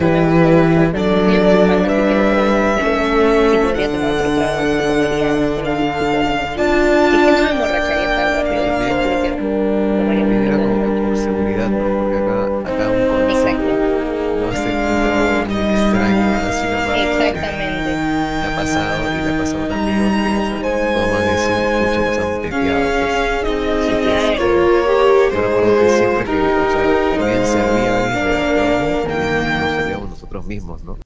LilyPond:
<<
  \new Staff \with { instrumentName = "violin" } { \time 4/4 \tempo 4 = 64 b'4 d''4 e''2 | fis''2 f''4 a''4 | g''4 f''4 g''2~ | g''2.~ g''8 f''8~ |
f''8 dis''8 f''4. g''4.~ | g''4 ais''4 gis''2 | f''4 dis''4 cis''4 c''4 | ais'4 f''2 g''4 | }
  \new Staff \with { instrumentName = "horn" } { \time 4/4 g'4 a'4 b'4 a'4~ | a'2. d''4~ | d''4. c''8 ais'2~ | ais'8 b'4 c''4 g'8 gis'8 ais'8~ |
ais'1~ | ais'2 c''2 | gis'2 ais'4 dis'8 f'8 | g'4 c''4 ais'2 | }
  \new Staff \with { instrumentName = "viola" } { \time 4/4 e'4 d'2 cis'4 | d'2. f'4 | d'1~ | d'4. dis'2 d'8~ |
d'8 dis'4. d'8 dis'4.~ | dis'1 | cis'4 dis'4 f'8 g'8 gis'4 | dis'2 d'4 ais4 | }
  \new Staff \with { instrumentName = "cello" } { \time 4/4 e4 fis4 g4 a4 | d2. d'4 | ais2 g2~ | g4. c'4 ais4 gis8~ |
gis8 g4 ais4 dis4.~ | dis4 g4 gis2 | cis'4 c'4 ais4 gis4 | dis'4 gis4 ais4 dis4 | }
>>